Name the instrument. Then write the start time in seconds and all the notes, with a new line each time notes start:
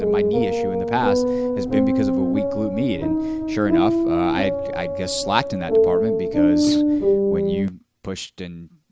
tuba
0.00 G#3
0.33 A#3
1.02 B3
1.70 C4
2.34 C#4
3.01 D#4
3.69 E4
4.36 C#4
5.69 A3
6.33 D4
7.00 G3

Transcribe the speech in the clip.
And my knee issue in the past has been because of a weak glute med. And sure enough, uh, I I guess slacked in that department because when you pushed and